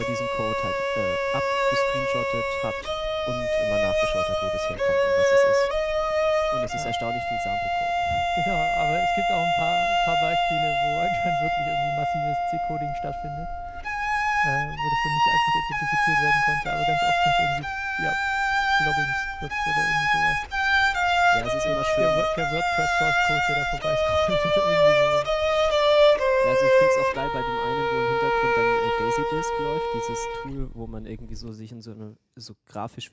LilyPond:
\new Staff \with { instrumentName = "violin" } { \time 4/4 \tempo 4 = 63 cis''2. dis''4~ | dis''4 cis''4 dis''4 f''4~ | f''1~ | f''2~ f''8 gis''4 ais''8~ |
ais''8 gis''4 f''4 g''4.~ | g''8 gis''4 g''8 f''8 dis''4 f''8~ | f''4 dis''8 d''4 dis''8 d''8 c''8~ | c''8 ais'2.~ ais'8 | }